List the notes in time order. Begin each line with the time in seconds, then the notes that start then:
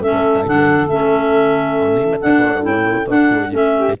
0.00 A3 C#4 A4 E5
0.45 D3 D4 F#5
0.88 A3 C#4 E5
2.20 D4 F#5
2.61 C#4 E4 G5
3.06 D4 F#5
3.50 A3 C#4 E5
3.76 G4